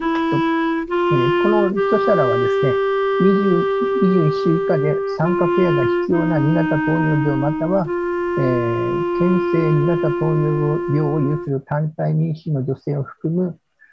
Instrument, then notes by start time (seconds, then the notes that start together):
clarinet
0.00 E4
0.87 F4
1.73 G4
5.21 F4
6.08 D#4
7.84 F4